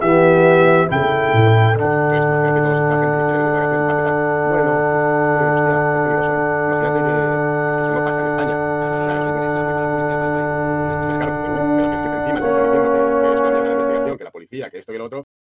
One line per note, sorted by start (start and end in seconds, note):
0.00 0.88 E3
0.00 0.87 B3
0.00 0.88 G4
0.00 0.87 E5
0.87 1.33 C#3
0.87 1.74 E4
0.87 12.39 A4
0.87 1.77 G5
1.33 1.74 A2
1.74 11.53 D3
1.74 12.41 D4
1.74 14.13 F#5
11.53 12.39 D4
12.39 14.13 A#3
12.39 14.13 C#4
12.39 14.13 C#5